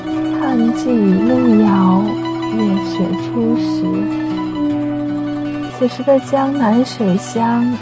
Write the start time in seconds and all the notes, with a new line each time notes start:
0.00 D#4
1.14 E4
3.39 D#4
4.54 D4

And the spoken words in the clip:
看寄路遥，月雪初时。此时的江南水乡